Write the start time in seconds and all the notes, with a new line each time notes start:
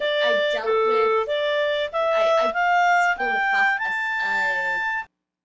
0.00 D5
0.63 A4
1.26 D5
1.92 E5
2.53 F5
3.17 G5
3.78 A5